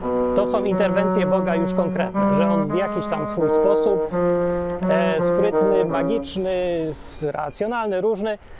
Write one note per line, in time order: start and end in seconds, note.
0.00 0.69 B2
0.69 2.12 F#3
2.13 2.66 G3
2.68 3.38 G#3
3.38 4.09 D#3
4.10 4.80 F3
4.80 5.16 F#3
5.17 5.50 F3
5.50 5.86 D#3
5.88 6.24 C#3